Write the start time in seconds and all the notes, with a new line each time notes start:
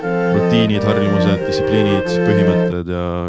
0.00 F3 C4 A4 F5
0.36 D#5
0.70 G3 A#3 A#4 D5
1.03 F3 D4
1.36 D#3 G4 C5
1.69 A4
1.87 G4
2.04 F3 F4 A4
2.36 D#4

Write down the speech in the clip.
rutiinid, harjumused, distsipliinid, põhimõtted ja